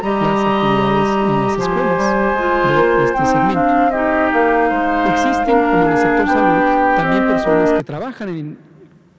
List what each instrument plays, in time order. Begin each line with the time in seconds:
0.00 bassoon G3, clarinet G4, oboe D#5, flute A#5
1.56 bassoon F3, oboe C5, flute G#5
1.96 bassoon G3
2.32 bassoon G#3, clarinet F4
2.74 bassoon A#3
3.13 bassoon C4, clarinet D#4, flute G5
3.51 clarinet D4, flute F5
3.90 clarinet D#4, oboe G4, flute D#5
4.31 bassoon A#3, flute F5
4.69 bassoon G#3, oboe C5
5.45 bassoon A#3, clarinet D4, oboe A#4
5.85 oboe G#4
6.25 bassoon B3, oboe G4, flute G5
7.01 bassoon C4, clarinet C4, flute D#5
7.44 bassoon A#3, clarinet D4